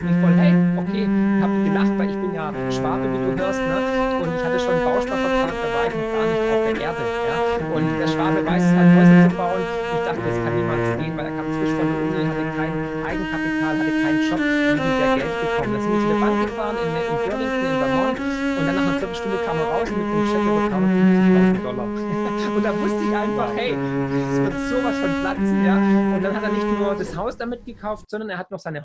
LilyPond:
\new Staff \with { instrumentName = "cello" } { \time 4/4 \tempo 4 = 71 f4 g2 c4 | c'4 b4 c'8 ais8 a4 | ais4 dis4 f4 ais4 | ais,4 dis2~ dis8 dis'8~ |
dis'4 d'8 c'8 ais8 gis4 ais8~ | ais8 c'4 cis'4 ais4 gis8~ | gis8 fis4 gis2~ gis8 | cis4 cis'4 g4 gis4 | }